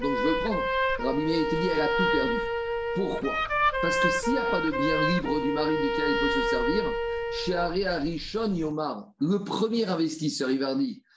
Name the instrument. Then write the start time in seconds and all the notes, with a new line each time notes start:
oboe
0.00 B4
0.50 C5
0.98 A#4
3.23 D#5
3.49 D5
3.72 C5
4.22 A#4
4.72 C5
5.24 A#4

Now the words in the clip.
donc je veux le prendre. Rabbi Meir, te dit Elle a tout perdu. Pourquoi? Parce que s'il n'y a pas de bien libre du mari duquel elle peut se servir, Arishon Yomar, le premier investisseur, il va dire